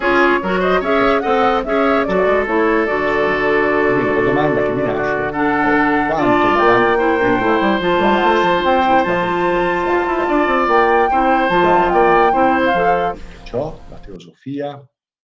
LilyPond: <<
  \new Staff \with { instrumentName = "flute" } { \time 4/4 \tempo 4 = 146 cis''4. dis''8 e''4 fis''4 | e''4 d''4 cis''4 d''4~ | d''1~ | d''4 fis''2 a''4 |
g''2. a''4~ | a''4 g''4 a''2~ | a''2 g''2 | a''4 g''4.~ g''16 f''4~ f''16 | }
  \new Staff \with { instrumentName = "oboe" } { \time 4/4 gis'4 ais'8 c''8 cis''4 dis''4 | cis''4 a'2.~ | a'1 | fis'4 a'2 d''4~ |
d''4 c''2.~ | c''1~ | c''4 d''2 c''4~ | c''4 d''4 c''2 | }
  \new Staff \with { instrumentName = "clarinet" } { \time 4/4 f'4 fis'4 gis'4 a'4 | gis'4 fis'4 e'4 fis'4~ | fis'1~ | fis'4 d'2 f'4~ |
f'4 e'8 d'8 e'4 f'4~ | f'4. e'8 f'2~ | f'2. e'4 | f'2 e'4 a'4 | }
  \new Staff \with { instrumentName = "bassoon" } { \time 4/4 cis'4 fis4 cis'4 c'4 | cis'4 fis8 gis8 a4 d4~ | d1~ | d2. d'4 |
ais2 a8 g8 f8 g8 | a8 f8 c'4 f2 | f'8 e'8 d'8 c'8 ais4 c'4 | f4 ais4 c'4 f4 | }
>>